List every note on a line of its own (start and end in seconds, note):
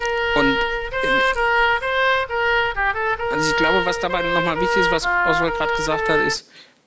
0.00 0.91 A#4
0.91 1.35 C5
1.35 1.80 A#4
1.81 2.26 C5
2.29 2.74 A#4
2.75 2.94 G4
2.94 3.16 A4
3.18 4.08 A#4
4.08 4.54 C5
4.54 4.99 A#4
5.02 5.46 F4
5.46 5.90 A#4
5.90 6.35 A4